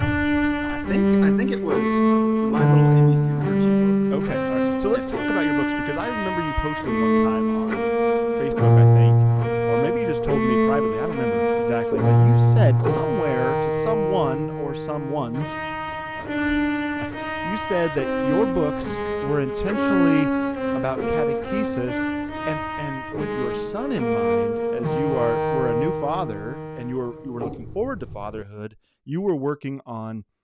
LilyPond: \new Staff \with { instrumentName = "double bass" } { \time 4/4 \tempo 4 = 70 d'4 g4 a4 d4 | g4 c'4 d'4 dis'4 | a4 ais4 ais,4 ais4 | a4 ais4 ais,4 dis4~ |
dis2 dis'4 d'4 | dis'4 c'4 gis4 cis'4 | c'8 ais8 c'8 d'8 dis'4 gis4 | ais4 dis2. | }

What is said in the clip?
I think, I think it was my little ABC liturgy book. Okay, all right. So let's talk about your books because I remember you posting one time on Facebook, I think, or maybe you just told me privately. I don't remember exactly, but you said somewhere to someone or someone's, uh, you said that your books were intentionally about catechesis and and with your son in mind as you are were a new father and you were you were looking forward to fatherhood you were working on